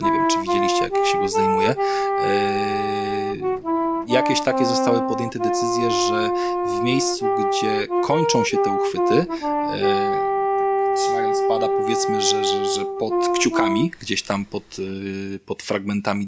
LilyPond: \new Staff \with { instrumentName = "saxophone" } { \time 4/4 \tempo 4 = 138 e'4 f'4 g'4 a'4 | g'2.~ g'8. fis'16~ | fis'16 e'4 d'4 c'4.~ c'16~ | c'16 f'2.~ f'8.~ |
f'8 g'4. f'8 ais'4 g'8~ | g'8 f'8. e'16 d'4 g'4.~ | g'1~ | g'2 f'4 e'4 | }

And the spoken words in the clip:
Nie wiem, czy widzieliście, jak się go zdejmuje. Yy, jakieś takie zostały podjęte decyzje, że w miejscu, gdzie kończą się te uchwyty, yy, tak trzymając pada, powiedzmy, że, że, że pod kciukami, gdzieś tam pod, yy, pod fragmentami